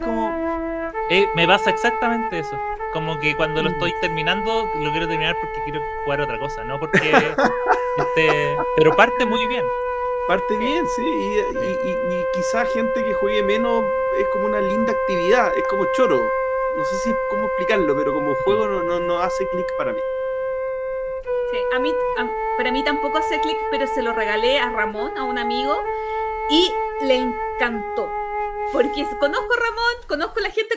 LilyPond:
\new Staff \with { instrumentName = "flute" } { \time 4/4 \tempo 4 = 65 e'4 a'4. gis'8 a'4~ | a'1 | b'1~ | b'8 c''2.~ c''8~ |
c''1~ | c''2. b'4 | a'2. gis'4 | a'2 gis'2 | }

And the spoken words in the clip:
como. Eh, me pasa exactamente eso. Como que cuando lo Mm. estoy terminando, lo quiero terminar porque quiero jugar otra cosa, no porque. este, pero parte muy bien. Parte Sí. bien, sí. Y, y- y- y quizá gente que juegue menos es como una linda actividad, es como choro. No sé si cómo explicarlo, pero como juego no, no, no hace clic para mí. Sí, a mí, a- para mí tampoco hace clic, pero se lo regalé a Ramón, a un amigo, y le encantó. Porque conozco a Ramón, conozco a la gente